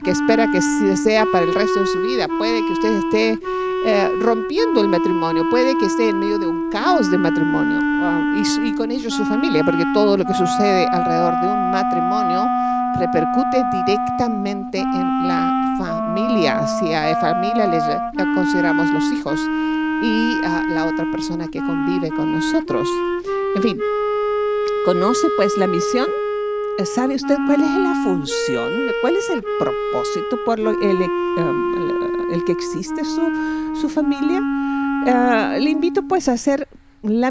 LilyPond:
\new Staff \with { instrumentName = "clarinet" } { \time 4/4 \tempo 4 = 53 d'4 fis'4 e'4 fis'4 | e'2 d'2 | cis'4 b2.~ | b4 c'4 a4 ais4 |
d'4 dis'2 cis'8 dis'8 | f'8 g'8 gis'2. | cis'4 ais'4 gis'4 f'4~ | f'4 dis'4 cis'2 | }